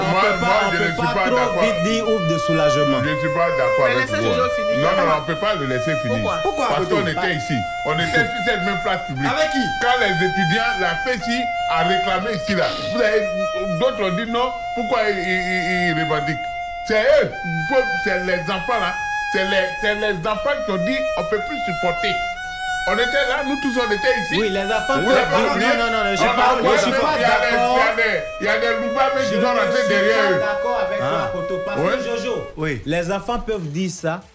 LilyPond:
\new Staff \with { instrumentName = "violin" } { \time 4/4 \tempo 4 = 59 f''4 dis''4 d''4 c''4 | d''4 dis''2 f''4~ | f''4 g''2 f''4 | dis''2 f''2~ |
f''4 g''4 gis''2 | dis''4 f''4 fis''4 gis''4 | fis''4 f''4 dis''2 | cis''1 | }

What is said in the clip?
parent. On peut peut ne suis pas pas trop d'accord. vite dire ouf de soulagement. Je ne suis pas d'accord avec laissez vous. Jojo finir. Non, non, on ne peut pas le laisser finir. Pourquoi? Pourquoi, Parce qu'on était ici. On était sur cette même place publique. Avec qui? Quand les étudiants, la FECI a réclamé ici, là. Vous avez- D'autres ont dit non. Pourquoi ils, ils- ils revendiquent? C'est eux. C'est les enfants, là. C'est les, c'est les enfants qui ont dit on ne peut plus supporter. On était là, nous tous, on était ici. Oui, les enfants dire- viennent, non, non, non, je je suis pas il y a des- d'accord. Il y a des- il y a des loubas même qui Je sont ne rentrés suis derrière pas eux. d'accord avec Ah. toi, Koto. Parce Ouais. que Jojo, Oui. les enfants peuvent dire ça.